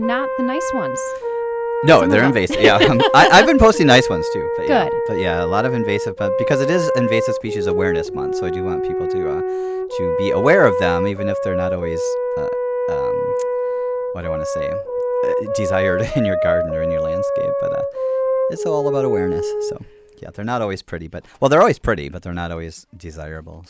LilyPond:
\new Staff \with { instrumentName = "horn" } { \time 4/4 \tempo 4 = 97 c''2 ais'2 | c''2 ais'2~ | ais'2 c''2 | gis'4 fis'2. |
b'2 cis''4 b'4~ | b'2. cis''4 | b'4 cis''4 dis''4 cis''4~ | cis''4 c''4 gis'2 | }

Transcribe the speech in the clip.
not the nice ones. No, Some they're invasive. Yeah, um, I, I've been posting nice ones too. But Yeah, Good. but yeah, a lot of invasive, but because it is Invasive Species Awareness Month, so I do want people to uh, to be aware of them, even if they're not always, uh, um, what do I want to say, uh, desired in your garden or in your landscape. But uh, it's all about awareness. So yeah, they're not always pretty, but well, they're always pretty, but they're not always desirable.